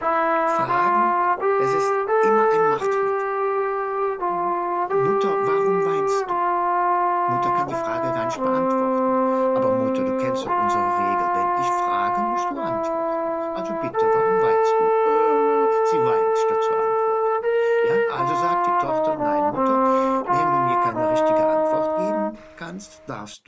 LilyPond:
\new Staff \with { instrumentName = "trombone" } { \time 4/4 \tempo 4 = 86 e'4 f'4 g'4 a'4 | g'2 f'4 g'4~ | g'4 f'2 e'4 | c'2. f'4~ |
f'2 e'2 | a'1~ | a'4 ais'4 f'4 dis'8 d'8 | c'4 f'4 dis'2 | }